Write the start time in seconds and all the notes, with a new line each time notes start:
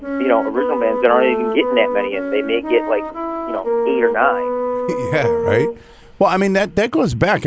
0.00 C#4
0.53 B3
1.07 A3
1.58 B3
2.10 C#4
2.62 D#4
3.14 E4
3.63 A#3
4.19 B3
5.20 A#3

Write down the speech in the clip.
you know, original bands that aren't even getting that many, and they may get like, you know, eight or nine. yeah, right. Well, I mean that that goes back.